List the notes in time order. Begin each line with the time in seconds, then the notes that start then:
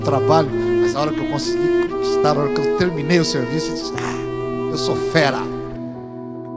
0.00 G4
0.49 F4
0.95 D#4
1.44 F4
1.89 G4
2.36 G#4
2.86 A#4
3.80 G4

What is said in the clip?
trabalho, mas a hora que eu consegui conquistar, a hora que eu terminei o serviço, eu disse: Ah, eu sou fera